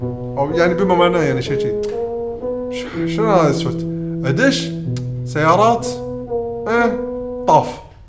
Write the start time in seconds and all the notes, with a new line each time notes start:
0.00 B2
0.49 B3
0.94 A#3
1.46 G#3
1.91 A#3
2.41 B3
2.93 E3
4.85 B2
5.80 B3
6.27 A#3
6.77 B3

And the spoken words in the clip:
أو يعني بما معناه يعني شيء شي. شنو هذا اسفلت؟ أدش سيارات إيه طاف.